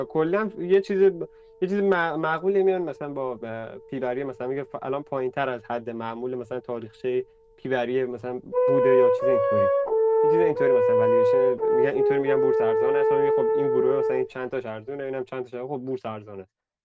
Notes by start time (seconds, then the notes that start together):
0.00 A4
8.52 B4
9.18 C#5
9.87 A4
10.55 B4
11.58 A4
11.93 G#4
12.25 A4